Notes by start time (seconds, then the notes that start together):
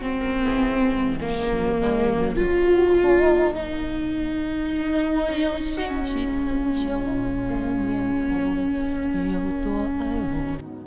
0.01 C4
1.20 A#3
2.36 F4
3.54 D#4
5.86 C#4